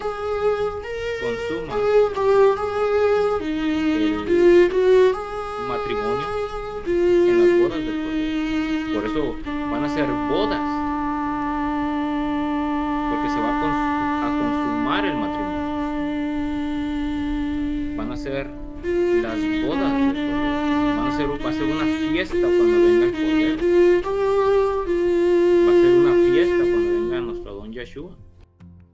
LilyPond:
\new Staff \with { instrumentName = "viola" } { \time 4/4 \tempo 4 = 70 gis'4 ais'4 gis'8 g'8 gis'4 | dis'4 f'8 fis'8 gis'2 | f'4 dis'2 d'4~ | d'1~ |
d'1~ | d'2 f'8 dis'8 cis'8 d'8~ | d'4 dis'4 f'4 dis'8 f'8 | g'4 f'2. | }